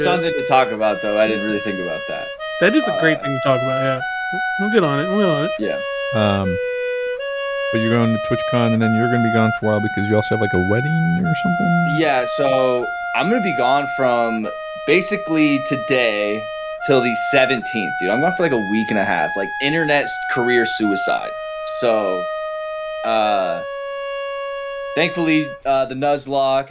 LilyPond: \new Staff \with { instrumentName = "clarinet" } { \time 4/4 \tempo 4 = 75 b'4 cis''2 dis''4 | e''4 fis''4 dis''4 cis''4 | b'4 cis''4 dis''4 f''4 | fis''2 f''4 dis''4 |
f''2 dis''2~ | dis''4 f''4 fis''4 gis''4~ | gis''4 fis''4 f''8 dis''4.~ | dis''4 cis''2. | }